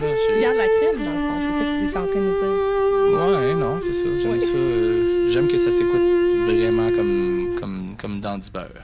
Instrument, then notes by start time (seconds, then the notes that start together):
viola
0.00 A4
0.97 D4
1.92 G4
3.81 F4